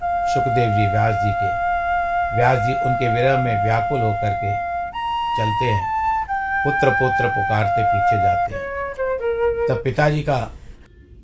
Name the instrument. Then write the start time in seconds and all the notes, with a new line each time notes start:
flute
0.00 F5
4.93 A#5
5.80 A5
6.27 G5
7.59 F5
8.50 C#5
8.97 C5
9.19 A#4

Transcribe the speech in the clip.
सुखदेव जी, व्यास जी के, व्यास जी उनके विरह में व्याकुल होकर के चलते हैं। पुत्र पुत्र पुकारते पीछे जाते हैं। तब पिताजी का